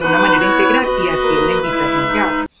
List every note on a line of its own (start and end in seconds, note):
0.00 1.22 B3
0.00 0.42 D#4
0.00 0.84 F#4
0.00 0.40 B4
0.40 0.82 E4
0.40 0.81 C#5
0.82 1.64 F#4
0.82 2.46 B4
0.82 1.62 D#5
1.22 1.63 A#3
1.62 2.46 G#3
1.62 2.44 E5
1.69 2.06 E4
2.06 2.46 D#4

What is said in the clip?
una manera integral y así es la invitación que hago.